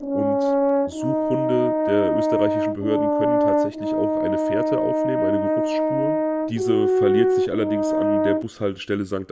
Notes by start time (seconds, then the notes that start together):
0.00 C#4
0.89 D#4
2.80 D4
3.72 D#4
6.55 F#4
7.52 D#4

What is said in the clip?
Und Suchhunde der österreichischen Behörden können tatsächlich auch eine Fährte aufnehmen, eine Geruchsspur. Diese verliert sich allerdings an der Bushaltestelle St.